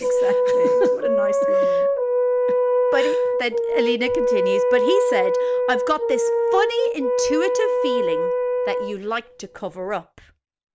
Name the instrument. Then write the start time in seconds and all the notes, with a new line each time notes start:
horn
0.00 B4
0.99 C#5
1.96 B4
3.50 A#4
3.99 B4
5.98 A#4
6.99 B4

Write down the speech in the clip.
Exactly. what a nice woman. But he, then Helena continues, but he said, I've got this funny, intuitive feeling that you like to cover up.